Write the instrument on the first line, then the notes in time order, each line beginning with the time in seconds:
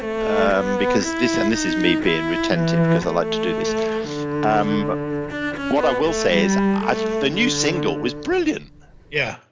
cello
0.00 A3
0.51 B3
1.03 E4
1.51 D#4
2.05 E4
2.52 E3
3.03 A3
4.04 D3
5.30 D4
5.56 C#4
5.77 B3
6.06 A3
6.31 G3
6.80 A3
7.29 D3